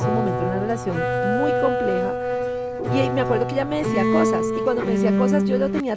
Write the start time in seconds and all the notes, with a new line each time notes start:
0.00 B2
0.93 B3
2.87 B2
3.84 A3
4.82 G3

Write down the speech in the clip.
su momento una relación muy compleja y me acuerdo que ella me decía cosas y cuando me decía cosas yo lo tenía